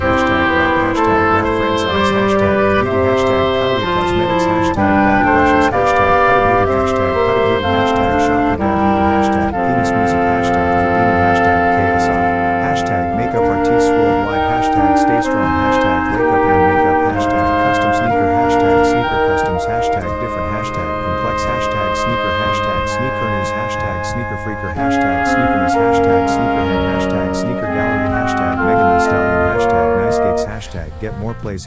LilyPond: <<
  \new Staff \with { instrumentName = "flute" } { \time 4/4 \tempo 4 = 63 c''2 d''4 e''4 | a''4 g''4 f''4 e''4 | f''4 g''4 f''2~ | f''2. g''4 |
gis''4 g''4 f''2 | g''8 f''8 dis''2. | gis''2 f''2 | dis''2 f''8 dis''8 cis''8 dis''8 | }
  \new Staff \with { instrumentName = "oboe" } { \time 4/4 g'4 a'8 c''4 b'8 c''4~ | c''4 b'8 c''8 d''4 c''4~ | c''4 ais'4 a'2~ | a'2 ais'2 |
c''4 g'4 c''4 ais'4~ | ais'4 c''2.~ | c''2 gis'4 ais'4~ | ais'4 gis'8 fis'8 f'2 | }
  \new Staff \with { instrumentName = "clarinet" } { \time 4/4 e'2 g'2 | f'8 e'8 d'4 g'2 | c'8 d'8 e'4 c'2~ | c'2 d'4 dis'4~ |
dis'2. d'4 | dis'1~ | dis'2 cis'2~ | cis'4 c'2 ais4 | }
  \new Staff \with { instrumentName = "bassoon" } { \time 4/4 c'8 b8 a4 g4 c4 | f4 g8 a8 b4 c'8 ais8 | a4 g4 f2~ | f2 ais4 dis'8 d'8 |
c'4 ais4 gis4 ais4 | dis4 gis2.~ | gis2 cis'8 c'8 ais8 gis8 | fis4 gis4 a4 ais4 | }
>>